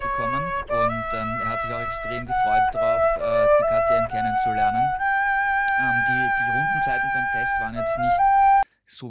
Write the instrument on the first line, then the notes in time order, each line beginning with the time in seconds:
flute
0.00 C#5
0.68 D5
0.88 E5
2.26 F#5
2.73 E5
3.19 D5
3.61 E5
4.08 F#5
4.98 G5
7.74 E5
7.97 F5
8.18 G5